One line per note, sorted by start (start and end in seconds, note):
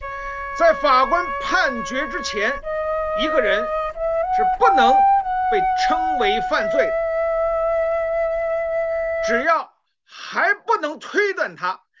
0.01 2.62 C#5
2.62 3.92 D#5
3.95 4.22 E5
4.22 4.55 F#5
4.58 5.21 G5
5.21 6.50 F#5
6.50 9.44 E5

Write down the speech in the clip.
在法官判决之前，一个人是不能被称为犯罪的，只要还不能推断他